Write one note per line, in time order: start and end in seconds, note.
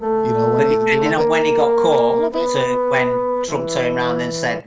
0.00 1.15 A3
1.15 2.30 A#3
2.31 3.46 B3
3.47 4.60 E3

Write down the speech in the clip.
You know, when it, they depending love on it. when he got caught love it. to when Trump turned around and said,